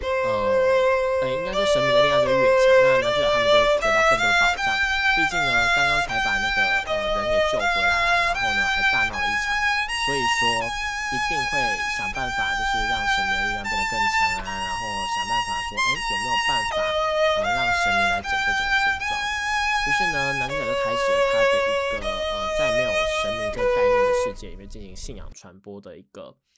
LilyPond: \new Staff \with { instrumentName = "violin" } { \time 4/4 \tempo 4 = 79 c''2 d''4 c''4 | d''4 e''8 f''8 g''4 f''4 | g''4 dis''4 f''4 g''4 | gis''4 ais''4 gis''2 |
g''2 a''4 ais''4~ | ais''8. c'''16 ais''4 dis''4 f''4 | g''4 gis''2 cis''4~ | cis''4 dis''2 b'4 | }